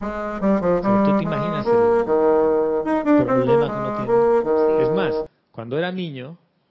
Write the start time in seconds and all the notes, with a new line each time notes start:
0.01 G#3
0.40 G3
0.60 F3
0.82 G3
1.24 G#3
1.64 A#3
2.05 D#3
2.84 D#4
3.04 D4
3.27 C4
3.46 A#3
3.66 G#3
4.06 A#3
4.43 D#3